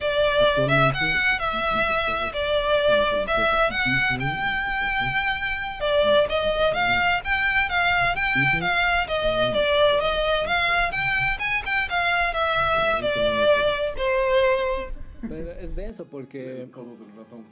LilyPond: \new Staff \with { instrumentName = "violin" } { \time 4/4 \tempo 4 = 129 d''4. e''8 fis''4 e''4~ | e''4 d''2 e''4 | fis''4 g''2.~ | g''8 d''4 dis''4 f''4 g''8~ |
g''8 f''4 g''4 f''4 dis''8~ | dis''8 d''4 dis''4 f''4 g''8~ | g''8 gis''8 g''8 f''4 e''4. | d''2 c''2 | }